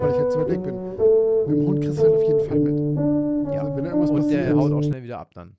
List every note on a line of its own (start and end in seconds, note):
0.00 0.48 B3
0.48 0.97 F#3
0.98 1.47 A3
1.47 1.96 D3
1.97 2.46 A3
2.49 2.96 D3
2.96 3.44 D4
3.44 3.91 C#4
3.91 4.40 D4
4.46 4.93 D3